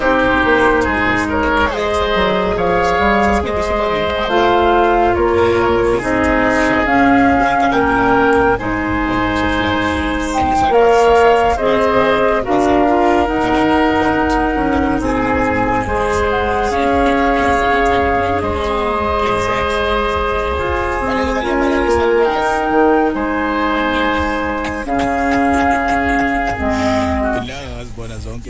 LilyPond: <<
  \new Staff \with { instrumentName = "flute" } { \time 4/4 \tempo 4 = 70 c''4. cis''8 dis''4 f''4 | dis''4 f''4 cis''4 dis''4 | f''4 g''4 gis''2 | g''8 f''4 dis''4 f''4 fis''8~ |
fis''4. gis''4. fis''8 f''8~ | f''4. dis''2~ dis''8 | gis''2 g''4 gis''4~ | gis''4 f''2 dis''4 | }
  \new Staff \with { instrumentName = "oboe" } { \time 4/4 g'4 gis'8 ais'8 c''4 cis''4 | c''2 ais'4 gis'4~ | gis'4 ais'4 c''2~ | c''8 cis''4 c''4 ais'4.~ |
ais'4. gis'4 c''4 cis''8~ | cis''4. c''2~ c''8~ | c''4 ais'2 c''4~ | c''4 gis'2~ gis'8. fis'16 | }
  \new Staff \with { instrumentName = "clarinet" } { \time 4/4 dis'2 gis'2~ | gis'4 f'2 dis'4 | cis'2 dis'2~ | dis'8 ais'4 gis'4 fis'8 f'8 dis'8~ |
dis'2~ dis'8 gis'4.~ | gis'1~ | gis'4 f'4 dis'2~ | dis'4 cis'2 c'4 | }
  \new Staff \with { instrumentName = "bassoon" } { \time 4/4 c'8 ais8 gis4. fis8 f8 g8 | gis4 a4 ais4 c'4 | cis'4 ais4 gis2~ | gis8 ais4 c'4 d'4 dis'8~ |
dis'4 cis'8 c'4 gis4 cis'8~ | cis'8 cis4 gis2~ gis8 | f'8 c'8 cis'8 ais8 dis'8 dis8 gis4~ | gis4 cis2 gis4 | }
>>